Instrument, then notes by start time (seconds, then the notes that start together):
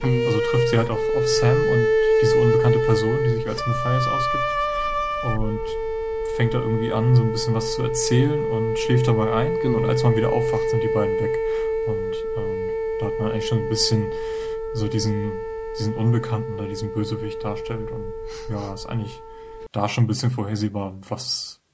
viola
0.00 A#4
0.91 A4
3.57 D5
5.41 A4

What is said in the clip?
Mhm. Also trifft sie halt auf, auf Sam und diese unbekannte Person, die sich als Matthias ausgibt. Und fängt da irgendwie an, so ein bisschen was zu erzählen und schläft dabei ein. Genau. Und als man wieder aufwacht, sind die beiden weg. Und ähm, da hat man eigentlich schon ein bisschen so diesen, diesen Unbekannten, da diesen Bösewicht darstellt. Und ja, ist eigentlich da schon ein bisschen vorhersehbar, was,